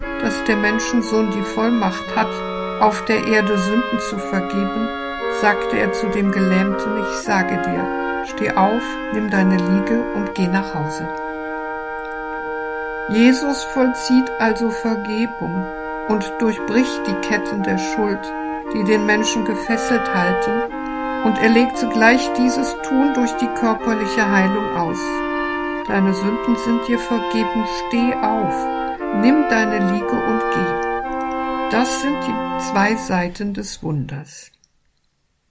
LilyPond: <<
  \new Staff \with { instrumentName = "flute" } { \time 4/4 \tempo 4 = 58 cis''2 dis''2 | f''2 dis''4 f''8 g''8 | gis''2 g''2~ | g''1 |
gis''4 g''8 gis''8 ais''4 g''4 | gis''8 g''8 f''4 g''4 a''4 | ais''2 a''4 g''4 | f''4 g''2 a''4 | }
  \new Staff \with { instrumentName = "oboe" } { \time 4/4 gis'4 cis''2 c''4 | cis''2 c''8 ais'8 gis'8 ais'8 | c''4 ais'2.~ | ais'1~ |
ais'2. d''4 | c''4. ais'4. dis''4 | d''4 c''2~ c''8 ais'8 | a'4 d''4 c''2 | }
  \new Staff \with { instrumentName = "clarinet" } { \time 4/4 e'2 a'4 gis'4~ | gis'4 g'2 f'4 | dis'4 f'4 dis'2~ | dis'1 |
f'4 dis'4 f'4 ais'4 | dis'4 f'4 dis'8 f'8 g'4 | f'4 g'4 f'4 e'4 | f'2 e'4 c'4 | }
  \new Staff \with { instrumentName = "bassoon" } { \time 4/4 cis'8 b8 a8 gis8 fis4 gis4 | cis'4 ais4 c'4 cis'4 | c'4 d'4 dis'2 | dis2. dis'4 |
d'4 dis'4 d'4 c'8 ais8 | c'4 d'4 dis'4 c'4 | d'4 e'4 f'4 c'4 | d'8 c'8 ais4 c'4 f4 | }
>>